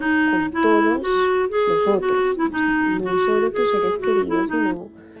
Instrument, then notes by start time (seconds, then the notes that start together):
clarinet
0.00 D#4
0.52 E4
1.00 F#4
1.49 G#4
1.99 F#4
2.36 E4
2.50 D#4
3.02 F#4
3.51 G#4
3.99 F#4
4.27 E4
4.47 D#4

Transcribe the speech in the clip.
con todos los otros. O sea, no solo tus seres queridos, sino